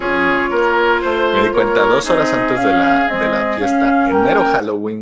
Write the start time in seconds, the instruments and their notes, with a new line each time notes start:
0.00 bassoon C#4, clarinet F4, oboe G#4, flute C#5
0.50 bassoon A#3, oboe A#4
1.01 bassoon A3, oboe C5, flute C5
1.52 bassoon A#3, oboe A#4, flute C#5
2.03 bassoon C4, clarinet D#4, oboe G#4, flute D#5
2.55 bassoon C#4, clarinet C#4, flute F5
3.07 clarinet G#3, bassoon C4, flute D#5
3.59 bassoon C#4, clarinet C#4, flute F5
4.09 bassoon A#3, oboe A#4, flute G5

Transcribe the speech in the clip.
no mames, güey. Y me di cuenta dos horas antes de la, de la fiesta, en mero Halloween,